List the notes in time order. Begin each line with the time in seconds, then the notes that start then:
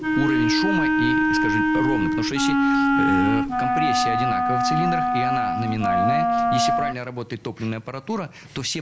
0.00 D#4
2.31 C#4
3.48 B3
5.79 A#3